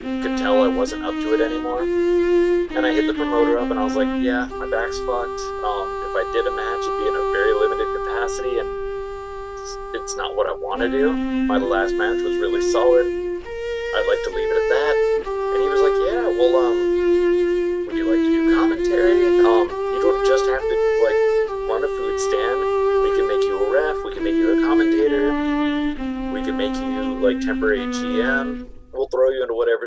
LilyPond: \new Staff \with { instrumentName = "viola" } { \time 4/4 \tempo 4 = 67 c'4 dis'4 f'4 dis'8 d'8 | c'4 g'2.~ | g'1 | c'4 f'2 ais'4 |
a'4 g'4 f'2 | e'4 f'4 g'4 a'4 | g'2. e'4 | d'4 c'2 b4 | }